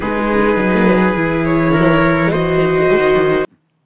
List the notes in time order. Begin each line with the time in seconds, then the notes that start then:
0.00 G#3 D#4 G#4 B4
0.56 F#3
1.16 E3 E4
1.44 C#5
1.72 A#4
2.30 F#4 C5 D#5
2.89 D#3